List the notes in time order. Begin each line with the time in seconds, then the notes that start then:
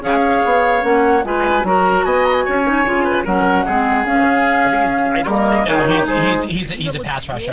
0.00 C#4 G#4 C#5 F5
0.45 B3
0.81 A#3 C#4 F#5
1.24 G#3 F4 B4 G#5
1.63 F#3 F#4 A#4 A#5
2.04 B3 D#5 G#5
2.24 A#5
2.33 G#5
2.44 C#4 C#5
2.64 D#4
2.85 C#3 F4
3.03 B4
3.24 F#3 C#4 A#4 F#5
3.65 G#3 C4 G#4
4.05 C#4 F5
5.25 G3 A#3 A#4 D#5
5.66 D#3 D#4 G#4 C#5
5.88 G4
6.06 G#3 G#4 C5